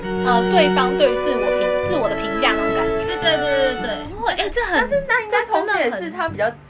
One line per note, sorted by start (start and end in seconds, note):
0.00 1.03 F#3
0.00 2.04 F#4
0.00 1.02 A#4
0.00 1.05 F#5
1.02 2.05 B3
1.02 2.03 B4
1.02 2.03 D5
2.03 3.06 C#4
2.03 3.05 E4
2.03 4.07 A4
2.03 3.04 E5
3.06 4.08 D4
3.06 4.10 D4
3.06 4.08 F#5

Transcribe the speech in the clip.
呃对方对于自我评自我的评价那种感觉。对对对对对，哦，哎、这很，但是那应该同时也这真的很是他比较